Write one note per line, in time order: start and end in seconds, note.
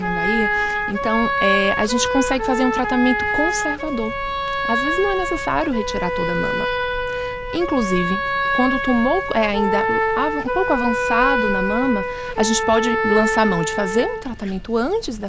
0.00 0.94 G#4
0.94 1.88 C#5
1.88 2.35 B4
2.38 2.82 A4
2.82 3.77 G#4
3.78 5.68 C#5
5.71 7.59 B4
7.59 9.49 C#5
9.52 10.45 A4
10.45 12.35 B4
12.35 14.26 A4